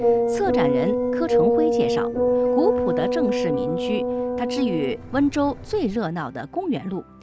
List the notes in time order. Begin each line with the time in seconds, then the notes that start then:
0.00 A#3
0.46 B3
1.27 A#3
2.14 B3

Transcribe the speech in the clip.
策展人柯成辉介绍，古朴的正式民居，它之于温州最热闹的公园路，